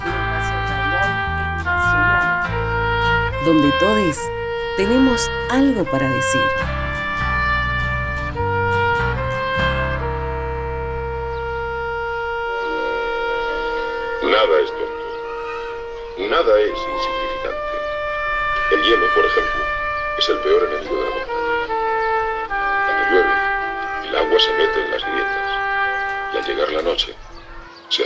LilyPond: \new Staff \with { instrumentName = "oboe" } { \time 4/4 \tempo 4 = 72 g'2 f'4 ais'4 | c''4 ais'2 c''4 | d''2 ais'4 c''4 | ais'1~ |
ais'1 | c''4 d''2.~ | d''4 c''8 ais'8 a'4 g'4~ | g'4 a'4 g'2 | }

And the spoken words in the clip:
Un espacio radial en Nacional. Donde todos tenemos algo para decir. Nada es insignificante. El hielo, por ejemplo, es el peor enemigo de la montaña. Cuando llueve, el agua se mete en las grietas y al llegar la noche se